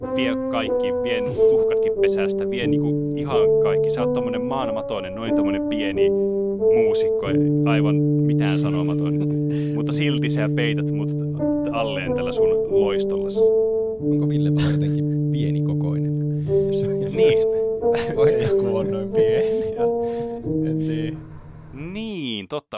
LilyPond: \new Staff \with { instrumentName = "tuba" } { \time 4/4 \tempo 4 = 91 c'4 b4 a4 g4 | d4 a4 b4 cis'4 | d'4 g4 a4 d4~ | d1~ |
d4~ d16 d'8 cis'8 b8 a8 g8.~ | g16 a4 d2~ d8.~ | d4 g4 a4 ais8 a8 | g4 a4 ais4 dis4 | }